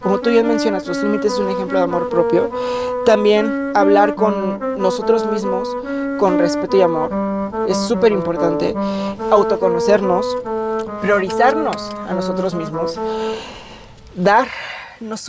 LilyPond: \new Staff \with { instrumentName = "bassoon" } { \time 4/4 \tempo 4 = 144 b8 cis'8 d'4 cis'4 b4 | cis'8 b8 ais4 b2 | cis'4 d'4 g4 c'8 b8 | a4 b4 cis'4 d'4 |
b4 g4 a8 g8 fis8 e8 | d4 g4 a4 ais4 | b4 a4 gis4 a4 | gis4 fis4 gis8 e8 a4 | }